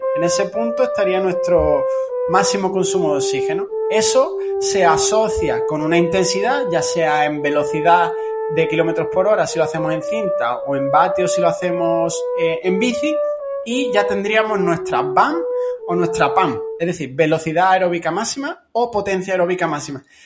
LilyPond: \new Staff \with { instrumentName = "horn" } { \time 4/4 \tempo 4 = 114 c''4 d''4. c''4. | b'4 g'2 a'4 | g'2 a'4 b'4~ | b'2 a'2~ |
a'2 ais'8 c''8 d''4 | cis''4 d''4 cis''4 b'4 | a'8 d''4 cis''8 b'4 a'8 g'8 | fis'4 b'4 a'2 | }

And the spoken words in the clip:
En ese punto estaría nuestro máximo consumo de oxígeno. Eso se asocia con una intensidad, ya sea en velocidad de kilómetros por hora si lo hacemos en cinta o en vatios si lo hacemos eh, en bici y ya tendríamos nuestra BAM o nuestra PAM, es decir, velocidad aeróbica máxima o potencia aeróbica máxima,